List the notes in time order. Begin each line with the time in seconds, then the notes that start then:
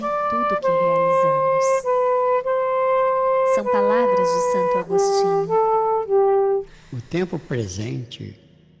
0.00 D5
0.61 C5
1.82 B4
2.43 C5
3.63 B4
4.86 G4
5.45 A4
6.05 G4